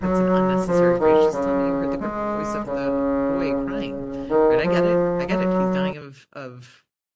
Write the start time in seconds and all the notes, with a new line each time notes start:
0.01 F#3
0.67 F3
0.99 D#3
1.31 C#3
1.99 G#3
2.65 C#3
4.29 D#3
4.63 F3
5.27 F#3